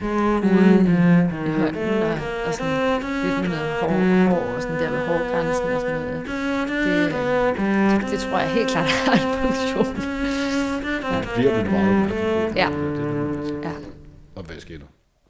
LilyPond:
\new Staff \with { instrumentName = "cello" } { \time 4/4 \tempo 4 = 139 gis4 fis4 f4 dis4 | a4 ais4 c'4 cis'4 | ais4 fis4 b2~ | b2~ b8 cis'4 d'8~ |
d'8 b4 g4 c'4.~ | c'2. cis'4~ | cis'4 d'8 c'8 ais8 a8 g4 | a4 d2. | }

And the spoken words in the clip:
hovedet i, i hånden, og, og sådan lidt med noget hår, hår og sådan der ved hårgrænsen og sådan noget. Det, det, det tror jeg helt klart har en funktion. Ja. Det bliver man meget opmærksom på. Ja. Det, der. det er nemlig rigtigt. Ja. Og vaske hænder.